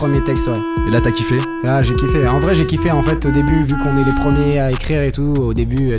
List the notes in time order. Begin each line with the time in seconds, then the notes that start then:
0.00 E4
1.84 F#4
2.73 E4
3.21 D4
3.67 C#4